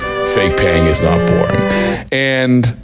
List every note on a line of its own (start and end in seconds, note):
0.00 0.49 B3
0.00 0.97 G4
0.00 0.49 D5
0.49 0.98 C4
0.49 1.47 C5
0.49 0.96 D#5
0.96 1.48 F3
0.96 1.45 G#4
0.96 1.94 D5
1.48 1.95 G3
1.48 1.72 G4
1.48 1.95 B4
1.74 1.95 F4